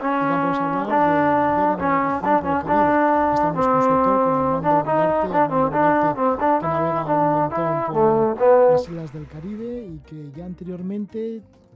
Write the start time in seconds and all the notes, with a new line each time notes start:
0.00 C#4
0.89 D4
1.78 C#4
2.24 D4
2.43 C#4
2.67 D4
3.53 C4
4.62 D4
4.85 D#4
5.32 D4
5.49 C4
5.72 D4
6.15 C4
6.40 D4
6.61 E4
7.06 D4
7.50 E4
7.92 A3
8.39 B3